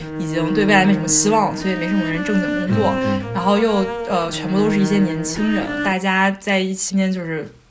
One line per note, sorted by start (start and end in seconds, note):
0.00 1.61 D#3
1.61 2.14 D#4
2.14 2.67 D4
2.70 3.21 C4
3.21 4.28 A#3
4.28 5.35 D#3
5.38 5.65 D#4
5.65 5.92 D4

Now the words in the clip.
已经对未来没什么希望，所以没什么人正经工作，嗯然后又呃全部都是一些年轻人，大家在一起面就是